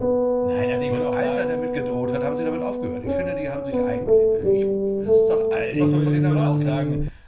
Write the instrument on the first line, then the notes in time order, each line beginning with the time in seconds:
tuba
0.00 B3
3.06 C#4
3.71 B3
4.06 A3
4.43 G3
5.05 A3
5.72 D3